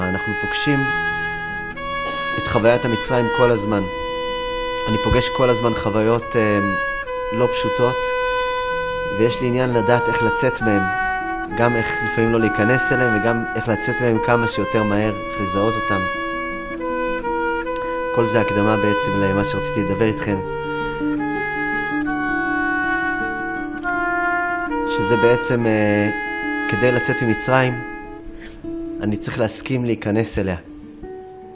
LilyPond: \new Staff \with { instrumentName = "oboe" } { \time 4/4 \tempo 4 = 68 gis'2 cis''4 b'8 ais'8 | b'2. cis''4 | b'2. ais'4 | fis'4 gis'4 fis'4. gis'8 |
ais'8 c''8 cis''2 b'8 ais'8 | b'2. ais'4 | gis'4 fis'2 f'4 | ais'4 gis'2. | }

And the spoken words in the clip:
אנחנו פוגשים את חוויית המצרים כל הזמן. אני פוגש כל הזמן חוויות אה, לא פשוטות, ויש לי עניין לדעת איך לצאת מהם. גם איך לפעמים לא להיכנס אליהם, וגם איך לצאת מהם כמה שיותר מהר, איך לזהות אותם. כל זה הקדמה בעצם למה שרציתי לדבר איתכם. שזה בעצם, אה, כדי לצאת ממצרים, אני צריך להסכים להיכנס אליה.